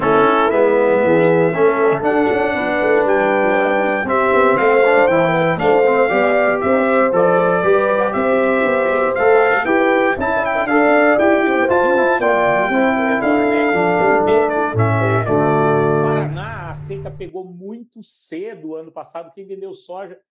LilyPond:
<<
  \new Staff \with { instrumentName = "trumpet" } { \time 4/4 \tempo 4 = 118 a'4 e''2. | fis''2 g''2 | e''4 f''4 g''4 f''4~ | f''4 e''4 d''2 |
e''2 f''4 g''4 | a''8 g''8 f''4 g''4 a''4 | g''2 f''2 | e''8 d''8 e''4 d''2 | }
  \new Staff \with { instrumentName = "horn" } { \time 4/4 e'2 gis'4 a'4~ | a'4 b'2. | g'4 c''4. b'8 c''4 | d''4 c''2 b'4 |
c''2. b'4 | e''4 d''4. c''4. | d''4 c''8 ais'8 a'2~ | a'4. g'8 fis'2 | }
  \new Staff \with { instrumentName = "trombone" } { \time 4/4 cis'4 b2 cis'4 | d'1 | c'4. d'8 e'4 d'8 c'8 | g'2 a'4 g'4~ |
g'2 a'4 g'4 | e'4 a'4 g'4 f'8 e'8 | f'4 e'2 d'4~ | d'4 cis'4 a2 | }
  \new Staff \with { instrumentName = "tuba" } { \time 4/4 a4 gis4 e4 a4 | d'8 cis'8 b8 a8 g2 | c'8 b8 a4 e4 a4 | b4 c'4 f4 g4 |
c'4 b4 a4 e'4 | cis'4 d'4 e'4 f'4 | ais4 c'4 d'4 f8 g8 | a4 a,4 d2 | }
>>